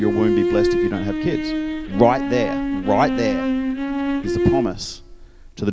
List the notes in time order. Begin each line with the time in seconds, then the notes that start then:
0.00 F4
0.92 D#4
1.91 C#4
2.83 C4
3.76 C#4
4.24 F4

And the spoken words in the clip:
your womb be blessed if you don't have kids? Right there, right there is the promise to the